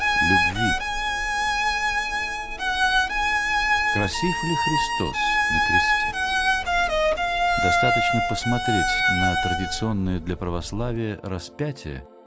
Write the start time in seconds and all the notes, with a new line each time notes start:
0.00 G#5
0.55 F#5
0.80 G#5
2.58 F#5
3.09 G#5
4.12 A#5
5.13 G#5
6.12 F#5
6.66 F5
6.89 D#5
7.16 F5
8.40 F#5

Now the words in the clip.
любви. Красив ли Христос на кресте? Достаточно посмотреть на традиционное для православия распятие–